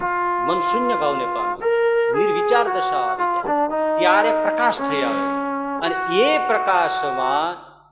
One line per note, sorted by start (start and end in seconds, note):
0.00 1.58 F4
1.61 2.14 A#4
2.14 2.66 G#4
2.66 3.18 F#4
3.18 3.45 F4
3.46 3.70 D4
3.70 4.76 D#4
4.77 5.83 C#4
5.84 7.43 F#4